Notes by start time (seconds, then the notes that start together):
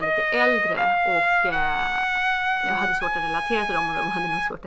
0.00 D#5
0.76 F5
1.51 F#5
3.00 G#5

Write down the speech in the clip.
lite äldre och eh, jag hade svårt att relatera till dem och de hade nog svårt